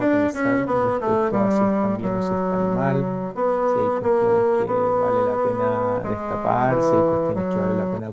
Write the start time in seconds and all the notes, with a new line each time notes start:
0.00 D4
0.33 C#4
0.66 B3
1.00 A3
1.31 G3
2.02 F#3
3.35 B3
4.02 A#3
4.66 B3
6.03 G#3
6.67 E3
7.34 F#3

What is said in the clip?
a pensar respecto a si están bien o si están mal, si hay cuestiones que vale la pena destapar, si hay cuestiones que vale la pena